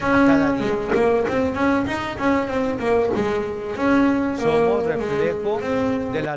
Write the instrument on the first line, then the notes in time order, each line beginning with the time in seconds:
double bass
0.00 C#4
0.60 G#3
0.94 A#3
1.28 C4
1.55 C#4
1.86 D#4
2.18 C#4
2.47 C4
2.79 A#3
3.15 G#3
3.76 C#4
4.38 A#3
4.99 G#3
5.61 C4